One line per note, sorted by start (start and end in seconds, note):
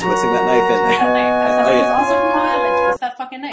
0.00 0.99 F#3
0.00 1.98 F#4
0.00 1.01 A#4
0.00 0.97 A#5
0.97 1.96 B3
0.97 1.98 D#5
0.97 2.94 G#5
1.96 2.95 C#4
1.96 2.96 F4
1.96 2.47 C#5
2.50 2.97 B4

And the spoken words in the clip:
twisting that knife in Twist there. that knife. As Oh, somebody yeah. who's also from Long Island, twist that fucking knife.